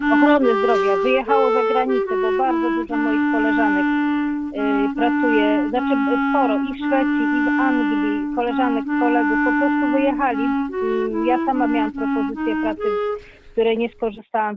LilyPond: \new Staff \with { instrumentName = "clarinet" } { \time 4/4 \tempo 4 = 146 d'4 g'2 a'4~ | a'8 g'8 fis'4 e'4 d'4~ | d'2. cis'4 | d'2 cis'2~ |
cis'8 d'2.~ d'8~ | d'8 cis'4 d'2~ d'8~ | d'4 cis'4 fis'4 e'4 | d'4 cis'4 dis'4 gis'4 | }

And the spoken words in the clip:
ochrony zdrowia wyjechało za granicę, bo bardzo dużo moich koleżanek pracuje, znaczy sporo i w Szwecji, i w Anglii, koleżanek, kolegów po prostu wyjechali. Mm, Ja sama miałam propozycję pracy, z której nie skorzystałam